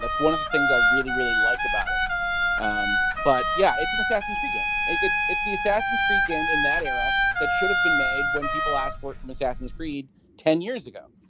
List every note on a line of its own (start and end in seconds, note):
0.00 0.50 D#5
0.50 1.03 F5
1.06 1.58 F#5
1.58 1.84 G#5
1.85 2.09 F#5
2.09 2.61 F5
2.61 3.14 F#5
3.15 3.65 D#5
3.65 4.18 F#5
4.20 5.78 G#5
5.78 6.29 G5
6.29 6.82 G#5
6.84 7.35 G5
7.35 8.40 F5
8.41 8.94 D#5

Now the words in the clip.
That's one of the things I really, really like about it. Um, but yeah, it's an Assassin's Creed game. It- it's it's the Assassin's Creed game in that era that should have been made when people asked for it from Assassin's Creed ten years ago.